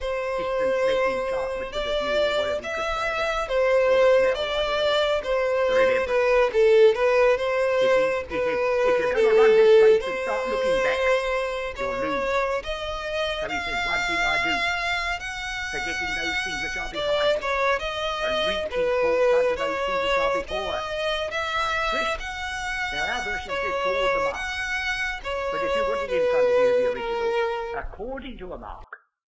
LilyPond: \new Staff \with { instrumentName = "violin" } { \time 4/4 \tempo 4 = 69 c''2 d''4 e''4 | c''4 d''4 c''4 b'8 a'8 | b'8 c''4 b'4 a'4 c''8~ | c''4. cis''4 dis''4 f''8~ |
f''4. fis''2 d''8 | cis''8 dis''4 b'4 cis''4 dis''8~ | dis''8 e''4 fis''4. cis''4 | fis''4 cis''4 b'4 ais'4 | }